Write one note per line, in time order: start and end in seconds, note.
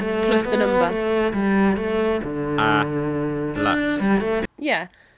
0.00 0.44 A3
0.44 0.88 B3
0.88 1.32 A3
1.33 1.76 G3
1.76 2.21 A3
2.23 3.55 D3
3.55 3.99 D4
4.00 4.20 G3
4.20 4.42 A3